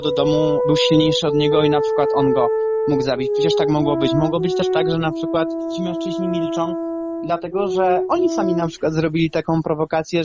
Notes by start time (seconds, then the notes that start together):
0.00 B4
1.22 A4
3.11 G#4
3.72 E4
4.33 F#4
4.98 E4
7.51 F#4
8.11 E4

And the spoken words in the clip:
do domu, był silniejszy od niego i na przykład on go mógł zabić. Przecież tak mogło być. Mogło być też tak, że na przykład ci mężczyźni milczą, dlatego że oni sami na przykład zrobili taką prowokację,